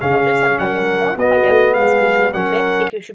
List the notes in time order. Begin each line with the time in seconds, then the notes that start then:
0.00 C#3 C#4 G#4 F5
0.58 F#3 A#4 F#5
1.16 B3 F#4 D#5
1.49 A3
1.73 G#3 G#4 F5
2.33 F#3 C#4 A#4 F#5